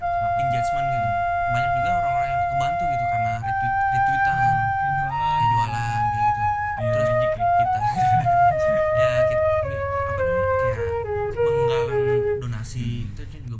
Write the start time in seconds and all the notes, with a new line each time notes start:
0.00 F5
3.41 G5
5.09 A#5
5.67 G#5
6.78 D#5
7.38 F5
7.63 F#5
7.79 G#5
7.93 F#5
8.23 F5
8.50 D#5
9.63 C#5
10.18 C5
10.76 A#4
11.04 G#4
11.35 A#4
11.87 G#4